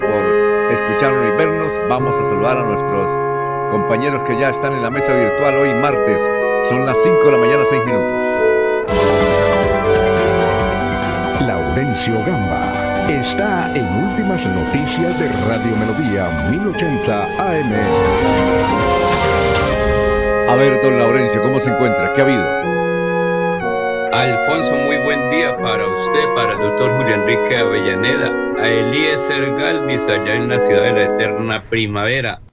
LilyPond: <<
  \new Staff \with { instrumentName = "trumpet" } { \time 4/4 \tempo 4 = 61 dis''2 cis''2~ | cis''4 e''4 dis''4 cis''4 | b'4 e''4 fis''2~ | fis''1~ |
fis''4 gis''4 fis''4 f''4 | dis''2 f''8 fis''8 gis''4 | fis''8 f''8 dis''4 cis''4 b'4 | ais'4 gis'2. | }
  \new Staff \with { instrumentName = "horn" } { \time 4/4 c''2 gis'2~ | gis'4 cis''4 b'4 a'4 | fis'4 b'4 cis''4 b'4~ | b'1~ |
b'2 ais'4 gis'8 ais'8 | c''2 cis''4 b'4 | cis''4. b'8 ais'4 gis'4 | fis'2 e'4 dis'4 | }
  \new Staff \with { instrumentName = "trombone" } { \time 4/4 gis'2 f'2~ | f'4 gis'4. fis'8 e'4 | dis'4 e'2. | dis'1~ |
dis'2 cis'8 dis'8 f'8 g'8 | gis'1 | fis'2~ fis'8 f'8 dis'4 | cis'2. b4 | }
  \new Staff \with { instrumentName = "tuba" } { \time 4/4 gis2 cis2~ | cis4 cis'4 gis4 a4 | b8 a8 gis4 a4 b4~ | b1~ |
b4 gis4 ais8 c'8 cis'4 | gis2 cis'4 f4 | ais4 b4 fis4 gis4 | ais8 b8 cis'2 gis4 | }
>>